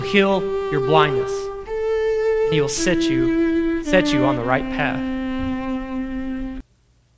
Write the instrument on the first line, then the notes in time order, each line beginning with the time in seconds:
viola
0.00 G4
1.66 A4
2.77 E4
3.85 D4
4.41 C4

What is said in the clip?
heal your blindness and He will set you, set you on the right path.